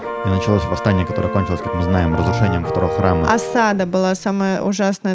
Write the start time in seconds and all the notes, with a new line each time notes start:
0.00 A#3 F4 A#4 D5
1.07 A3 C5
1.60 A#3 A#4 D5
1.85 D#4
2.08 A#2 D4 F5
2.39 G#4
2.61 D#3 A#3 G4 D#5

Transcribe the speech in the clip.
и началось восстание, которое кончилось, как мы знаем, разрушением второго храма. Осада была самая ужасная,